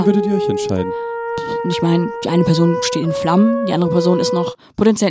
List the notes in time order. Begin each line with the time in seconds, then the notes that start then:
0.00 G#4
0.75 A#4
2.27 B4
3.04 C#5
3.80 B4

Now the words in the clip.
wen würdet ihr euch entscheiden? Und ich meine, die eine Person steht in Flammen, die andere Person ist noch potenziell